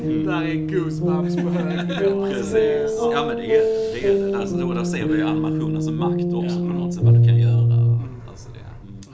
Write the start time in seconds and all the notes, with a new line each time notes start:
0.00 D#3
1.00 F3
1.97 G3
2.50 A3
2.98 A#3
3.47 A3
4.02 G3
4.49 F3
5.00 D#3
5.97 F3
7.00 A#2